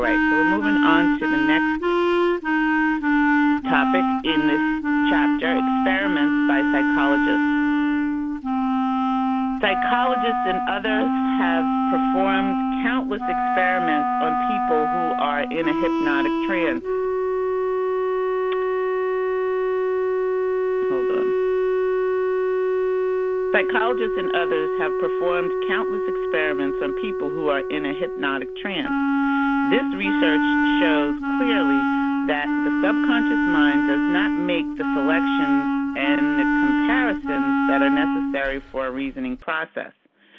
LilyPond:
\new Staff \with { instrumentName = "clarinet" } { \time 4/4 \tempo 4 = 50 dis'8 d'8 dis'8 f'8 dis'8 d'8 c'8 dis'8 | d'8 c'8 d'2 c'4 | b4 c'2 b4~ | b4 e'4 fis'2~ |
fis'1~ | fis'1 | cis'4 d'4 cis'4 d'4~ | d'4 cis'4 d'4 cis'4 | }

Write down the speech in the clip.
right, so we're moving on to the next topic in this chapter experiments by psychologists. Psychologists and others have performed countless experiments on people who are in a hypnotic trance. Hold on. Psychologists and others have performed countless experiments on people who are in a hypnotic trance. This research shows clearly that the subconscious mind does not make the selections and comparisons that are necessary for a reasoning process.